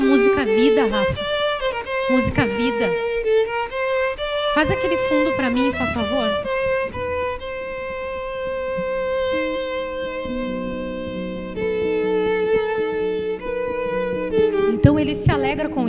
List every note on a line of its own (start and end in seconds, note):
0.00 0.44 G4
0.44 0.90 A4
0.90 1.13 C5
1.15 1.60 D5
1.60 1.71 C5
1.71 1.83 A#4
1.85 2.31 C5
2.33 3.23 A#4
3.23 3.46 A4
3.46 3.69 A#4
3.70 4.16 C5
4.17 4.61 D5
4.61 5.53 C5
5.53 5.73 B4
5.73 5.96 E5
5.97 6.43 D5
6.43 6.89 C5
6.92 7.38 B4
7.39 11.54 C5
11.54 13.39 A4
13.40 14.30 B4
14.30 14.52 A4
14.52 14.75 G4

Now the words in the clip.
música Vida, Rafa? Música Vida. Faz aquele fundo para mim, faz favor. Então ele se alegra com